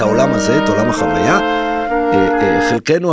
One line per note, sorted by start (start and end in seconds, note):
0.00 0.92 G3
0.00 1.87 D#4
0.00 0.96 A#4
0.00 0.97 D#5
0.94 1.87 A3
0.94 1.88 C5
0.94 2.77 F5
1.87 2.77 A#3
1.87 2.77 D4
1.87 2.31 A#4
2.31 2.77 G#4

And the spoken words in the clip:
העולם הזה, את עולם החוויה. אה, אה, חלקנו